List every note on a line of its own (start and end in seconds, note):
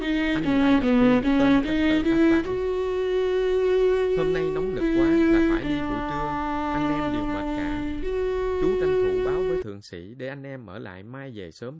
0.00 0.40 D#4
0.44 0.81 C#4
0.81 1.21 B3
1.23 1.63 C#4
1.64 2.04 D#4
2.04 2.44 E4
2.44 4.79 F#4
4.79 5.59 E4
5.63 8.03 D4
8.03 9.62 F#4